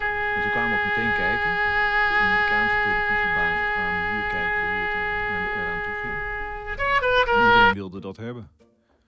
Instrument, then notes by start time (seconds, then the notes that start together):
oboe
0.00 G#4
6.77 C#5
7.01 B4
7.26 A#4